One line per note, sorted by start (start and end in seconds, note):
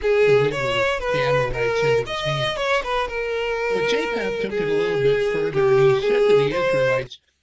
0.02 0.51 G#4
0.51 0.99 C#5
0.99 1.50 B4
1.53 2.04 A#4
2.06 2.56 D#5
2.56 2.82 C#5
2.83 3.08 B4
3.08 4.49 A#4
4.50 5.52 G#4
5.53 6.02 G4
6.02 6.50 G#4
6.50 7.02 C5